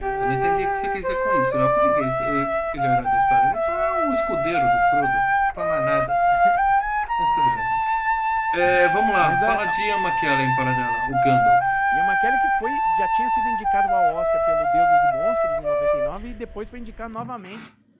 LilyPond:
\new Staff \with { instrumentName = "flute" } { \time 4/4 \tempo 4 = 119 g'2 c''4 d''4 | e''4. f''8 g''4 e''4~ | e''4 f''4 g''4 dis''4 | f''4 g''8 gis''8 ais''4 a''4~ |
a''4 g''2 a''4~ | a''2 f''4 g''4~ | g''4 a''2 g''8 f''8 | e''4 f''4 e''4 d''4 | }